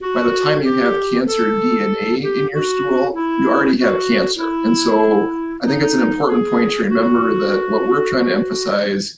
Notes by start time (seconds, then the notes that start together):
0.00 F#4
0.61 G4
1.25 A4
2.21 G4
2.51 F#4
3.11 E4
3.77 F#4
4.34 E4
5.63 D#4
6.25 G#4
6.87 F#4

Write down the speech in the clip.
by the time you have cancer DNA in your stool, you already have cancer. And so I think it's an important point to remember that what we're trying to emphasize